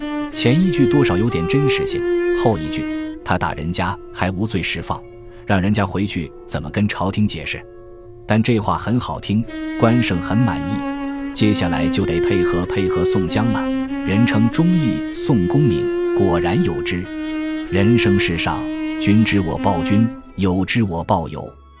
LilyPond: \new Staff \with { instrumentName = "viola" } { \time 4/4 \tempo 4 = 95 d'8 dis'8 f'4 g'4 f'4 | dis'4 f'2.~ | f'1~ | f'2. dis'4 |
cis'2 c'4 f'4 | fis'4 c'4 cis'4 dis'4 | f'2. dis'4 | f'4 dis'2 c'4 | }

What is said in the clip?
前一句多少有点真实性，后一句他打人家还无罪释放，让人家回去怎么跟朝廷解释？但这话很好听，关胜很满意。接下来就得配合配合宋江了。人称忠义宋公明，果然有之。人生世上，君知我报君。友知我报友，